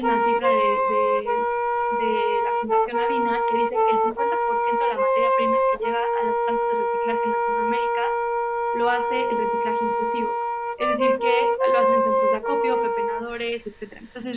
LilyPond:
\new Staff \with { instrumentName = "saxophone" } { \time 4/4 \tempo 4 = 145 ais'4 c''2 ais'4~ | ais'2~ ais'8 a'8 ais'4~ | ais'4 a'4 ais'2 | c''2 ais'2~ |
ais'1~ | ais'1~ | ais'2 d''8 c''8 ais'4 | c''2 ais'2 | }